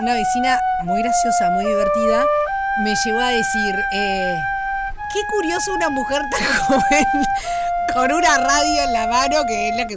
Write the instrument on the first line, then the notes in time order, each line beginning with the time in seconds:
flute
0.00 F#5
0.86 F5
1.63 D5
2.45 G5
4.97 G#5
6.58 G5
7.43 F5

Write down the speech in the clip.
una vecina muy graciosa, muy divertida, me llevó a decir, eh, qué curioso una mujer tan joven con una radio en la mano que es la que